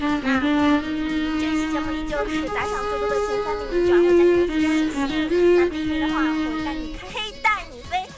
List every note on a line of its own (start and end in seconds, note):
0.00 0.20 D4
0.22 0.41 C4
0.41 0.81 D4
0.81 2.14 D#4
2.15 2.25 G#4
2.26 2.47 D#4
2.47 3.69 G#4
3.71 4.48 F4
4.48 4.89 D#4
4.94 5.09 C#4
5.09 5.29 D#4
5.29 5.70 F4
5.70 6.93 D#4